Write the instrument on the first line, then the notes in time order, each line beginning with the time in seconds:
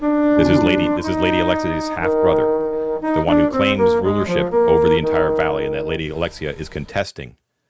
bassoon
0.00 D4
1.02 D#4
2.00 D#3
3.01 D#4
3.26 D4
3.51 C4
3.77 A#3
4.02 G#3
4.26 F3
4.50 A#3
5.00 D#3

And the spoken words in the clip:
This is Lady this is Lady Alexia's half brother, the one who claims rulership over the entire valley, and that Lady Alexia is contesting,